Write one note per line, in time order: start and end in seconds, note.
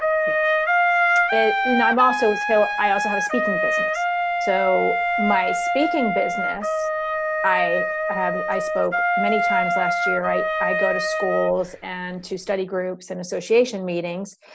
0.00 0.66 D#5
0.66 1.29 F5
1.29 1.95 G5
1.97 3.29 G#5
3.29 3.94 D#5
3.94 6.58 F5
6.61 8.91 D#5
8.91 10.23 F5
10.23 11.54 D#5